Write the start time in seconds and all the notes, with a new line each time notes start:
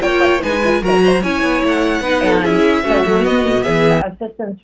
0.00 A#3 F4 C#5 G5
0.42 G#3 D#4 B4 G#5
0.63 F4
0.81 F#3 F#4 A#4 A#5
1.03 C5
1.22 C#4 E4 C#5 G#5
1.42 B3
1.63 A3 F#5
2.00 B3 D#4 B4
2.24 A4
2.42 C#4 E4 G#4 E5
2.84 A3 C#4 F#4
3.05 F#3 A3
3.24 B3 D#5
3.47 B2
3.62 E3 G#4 E5